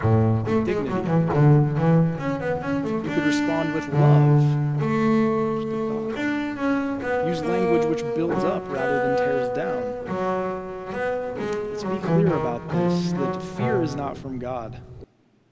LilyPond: \new Staff \with { instrumentName = "double bass" } { \time 4/4 \tempo 4 = 137 a,4 a8 gis8 fis8 e8 d4 | e4 cis'8 b8 cis'8 a8 d'4~ | d'4 d2 a4~ | a2 d'4 cis'4 |
b4 ais2 fis4 | b2. fis4~ | fis4 b4 gis4 fis8 e8 | dis4 f4 fis4 b,4 | }